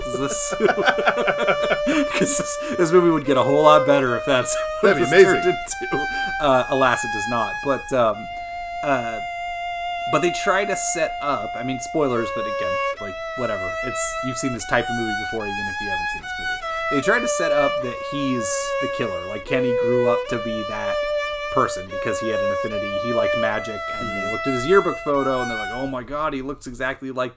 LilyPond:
\new Staff \with { instrumentName = "violin" } { \time 4/4 \tempo 4 = 74 d''1 | c''4 dis''4 f''4 g''4 | gis''2 f''2~ | f''2. cis''4 |
e''2 fis''4 gis''4 | fis''8 e''8 d''4 cis''2 | b'4 d''2 cis''4 | d''4 e''2 fis''4 | }